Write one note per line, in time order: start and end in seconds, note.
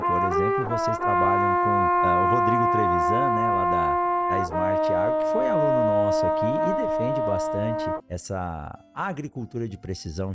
0.00 0.30 F4
0.30 0.65 G4
0.68 1.00 E4
1.00 4.49 F4
4.52 8.00 D#4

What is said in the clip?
Por exemplo, vocês trabalham com uh, o Rodrigo Trevisan, né, lá da da Smart Agro, que foi aluno nosso aqui e defende bastante essa agricultura de precisão.